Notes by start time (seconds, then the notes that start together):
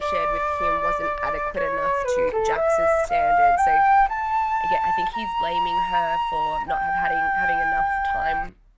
0.00 D5
1.55 C#5
2.04 B4
2.31 A4
2.55 E5
3.08 F5
3.56 G5
4.08 A5
5.12 A#5
6.66 G5